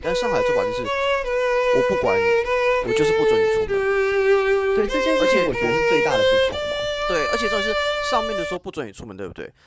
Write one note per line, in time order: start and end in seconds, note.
0.03 0.84 B4
0.84 1.24 C#5
1.24 2.04 B4
2.04 2.44 A#4
2.44 2.84 B4
2.87 3.67 A4
3.67 4.88 G4
4.88 5.49 C5
5.53 6.09 A#4
6.09 6.50 C5
6.52 8.56 D5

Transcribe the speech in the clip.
但上海的做法就是，我不管你，我就是不准你出门。对这件事情，我觉得是最大的不同吧。对，而且重点是上面的说不准你出门，对不对？